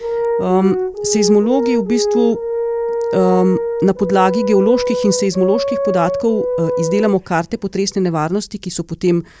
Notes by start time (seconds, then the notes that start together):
0.00 A#4
0.46 F#4
0.93 G#4
1.41 A#4
1.85 G#4
2.32 A#4
3.95 B4
5.32 C#5
6.26 B4